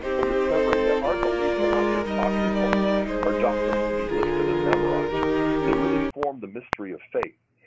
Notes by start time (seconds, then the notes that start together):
0.00 C4 D#4 G4 C5
0.52 A4
1.02 A#3 F4 A#4 D5
1.56 G#3
2.03 G3 D#4 D#5
2.54 D5
3.05 G#3 G#4 C5
4.09 D3 F4 A#4
5.10 D#3 D#4 G4
5.60 C#4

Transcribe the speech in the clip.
and discovering that our beliefs are not just talking points or doctrines to be listed and memorized. They really form the mystery of faith.